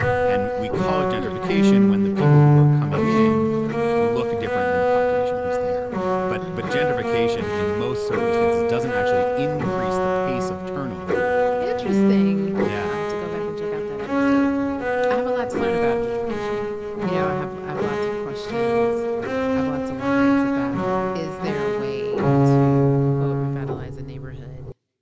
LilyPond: \new Staff \with { instrumentName = "double bass" } { \time 4/4 \tempo 4 = 81 b4 fis4 g4 d4 | a4 ais4 b2 | fis4 b8 ais8 gis4 ais4 | b4 fis2 b4 |
g4 gis2 cis'4 | b4 ais4 gis4 fis4 | gis4 ais4 c'4 cis'4 | fis4 gis4 cis2 | }